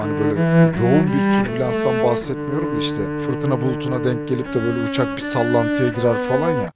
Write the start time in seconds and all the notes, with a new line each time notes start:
0.01 D3
0.35 E3
0.75 F#3
1.07 G3
1.47 A3
2.24 D3
4.45 C#4
5.20 D4
5.93 B3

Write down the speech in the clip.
Hani böyle yoğun bir türbülanstan bahsetmiyorum da işte fırtına bulutuna denk gelip de böyle uçak bir sallantıya girer falan ya.